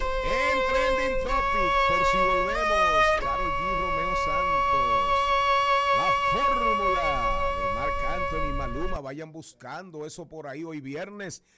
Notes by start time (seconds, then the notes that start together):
0.00 C5
1.28 C#5
2.54 D#5
3.21 C#5